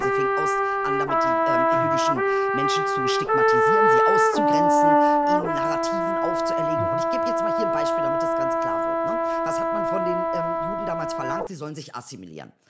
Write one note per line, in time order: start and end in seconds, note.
0.00 1.08 G4
1.08 2.16 E4
2.16 3.25 G4
3.27 4.34 A4
4.34 5.43 D4
5.44 11.44 E4